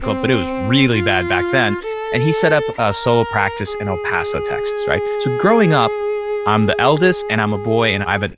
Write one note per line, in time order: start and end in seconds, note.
0.01 0.91 C4
0.91 1.82 F4
1.82 2.74 A4
2.76 3.65 A#4
3.65 8.26 G#4